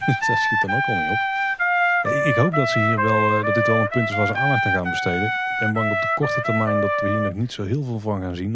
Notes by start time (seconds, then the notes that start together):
0.00 G5
0.21 A5
0.67 G5
1.58 F5
2.04 D5
2.52 E5
2.97 C5
3.43 D5
3.91 E5
4.11 F5
4.34 G5
4.84 F#5
5.74 E5
6.21 D5
6.44 E5
6.66 D5